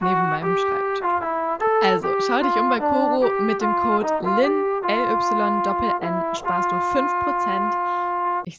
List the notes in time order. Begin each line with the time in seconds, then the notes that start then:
0.01 F#4
0.42 G4
1.02 F4
1.21 E4
1.59 A4
2.03 G4
2.41 F4
2.79 D4
3.22 G4
3.61 F4
4.02 D#4
4.24 F4
4.43 G4
4.82 F4
6.01 E4
6.44 F4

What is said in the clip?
neben meinem Schreibtisch. Also, schau dich um bei Koro mit dem Code LIN, L-Y-N, sparst du 5%. Ich